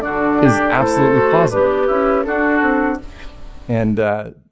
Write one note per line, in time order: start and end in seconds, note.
0.00 0.77 D3
0.00 0.74 D4
0.00 0.41 F#4
0.00 0.75 D5
0.42 0.79 G4
0.75 1.51 A3
0.75 1.12 E4
0.75 1.50 A4
0.75 1.50 C5
1.12 1.49 F#4
1.50 1.89 B3
1.50 1.86 D4
1.50 2.25 G4
1.50 2.23 B4
1.86 2.25 C#4
1.86 2.23 E4
2.23 2.61 D4
2.23 3.00 D4
2.23 3.01 F#4
2.23 2.97 A4
2.61 2.98 C4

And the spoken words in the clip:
is absolutely plausible. And uh,